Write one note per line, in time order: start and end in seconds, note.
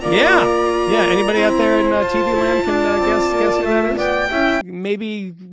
0.00 1.31 A#3
0.00 1.33 F4
0.00 1.33 D5
0.00 1.98 A#5
1.31 1.97 C4
1.31 1.97 E4
1.31 2.64 C5
1.97 4.28 F4
1.97 2.31 F4
1.97 3.98 A5
2.34 2.64 E4
2.64 2.97 D4
2.64 3.63 D5
2.98 3.30 C4
3.30 3.62 A#3
3.62 3.95 A3
3.62 3.95 E5
3.95 4.29 B3
3.95 4.28 D5
3.95 4.61 G5
4.30 4.61 C#4
4.30 4.61 E4
4.30 4.61 E5